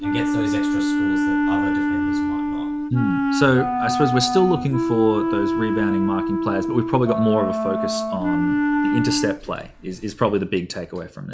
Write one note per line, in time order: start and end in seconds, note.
0.00 2.91 D4
2.91 3.50 C#4
3.52 4.68 B3
4.68 7.03 E4
7.03 8.19 A3
8.19 9.37 D4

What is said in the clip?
and gets those extra scores that other defenders might not. Mm. So I suppose we're still looking for those rebounding marking players, but we've probably got more of a focus on the intercept play. Is is probably the big takeaway from this.